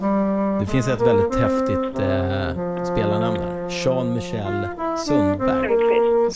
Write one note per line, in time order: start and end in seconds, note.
0.00 0.63 G3
0.66 0.98 G#3
0.98 1.28 A#3
1.28 1.91 C4
1.92 2.54 C3
2.54 4.43 F3
4.43 4.75 F4
4.77 5.06 E4
5.06 5.37 D4
5.38 5.67 C4
5.67 6.30 A#3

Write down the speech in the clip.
Det finns ett väldigt häftigt eh, spelarnamn där. Jean-Michel Sundberg. Sundqvist.